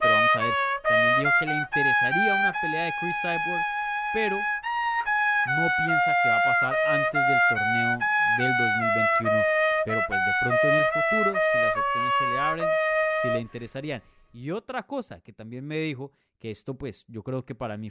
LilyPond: \new Staff \with { instrumentName = "trumpet" } { \time 4/4 \tempo 4 = 143 dis''4 cis''4 dis''4 f''8 fis''8 | gis''4 g''4 gis''2~ | gis''2. ais''4 | gis''4 fis''4 f''2 |
dis''4 f''4 fis''4 gis''4 | fis''4 e''4 dis''4. e''8 | fis''4 dis''4 e''4 dis''4 | cis''2 dis''2 | }